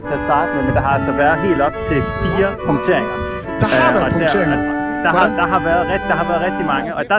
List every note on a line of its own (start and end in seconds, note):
0.00 0.84 B3
0.00 0.86 D4
0.00 0.88 G#4
0.00 0.87 D5
0.84 1.69 C#4
0.84 1.29 C#4
0.84 1.72 A4
0.84 2.57 E5
1.31 1.71 E4
1.71 2.58 A3
1.71 2.14 A4
1.71 2.57 C#5
2.16 2.55 G4
2.55 3.42 B3
2.55 3.41 F#4
2.55 3.43 B4
2.55 3.42 D5
3.42 4.27 C#4
3.42 4.29 E4
3.42 5.14 A4
3.42 4.29 E5
4.28 5.14 D4
4.28 6.00 D4
4.28 5.14 F#5
5.14 6.00 B3
5.14 6.86 B4
5.14 6.86 G5
6.00 6.86 G3
6.00 6.42 E4
6.42 6.84 D4